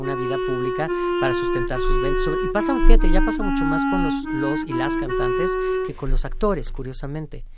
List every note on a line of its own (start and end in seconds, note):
0.00 0.85 F#4
0.85 1.69 F4
1.71 2.54 F#4
2.54 2.96 E4
2.96 3.37 D#4
3.37 4.21 C#4
4.21 4.64 D#4
4.67 5.06 E4
5.06 5.90 F#4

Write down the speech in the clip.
una vida pública para sustentar sus ventas. Y pasan, fíjate, ya pasa mucho más con los, los y las cantantes que con los actores, curiosamente,